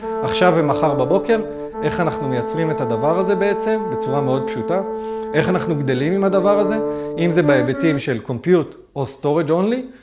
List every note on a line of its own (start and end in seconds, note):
0.00 0.56 A3
0.56 1.70 D3
1.71 6.28 A3
6.28 7.40 D3
7.40 7.69 D4
7.71 7.99 C#4